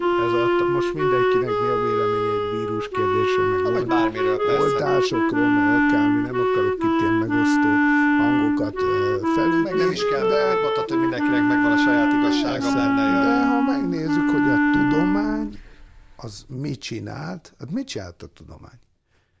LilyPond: \new Staff \with { instrumentName = "clarinet" } { \time 4/4 \tempo 4 = 124 f'2 fis'4 gis'4~ | gis'2 fis'2 | e'8 fis'8 gis'4 fis'8 e'8 d'4~ | d'4 fis'4 e'4 d'4~ |
d'2 fis'4 e'4 | fis'8 gis'8 a'4. e'8 d'4~ | d'2 cis'2~ | cis'4 d'2. | }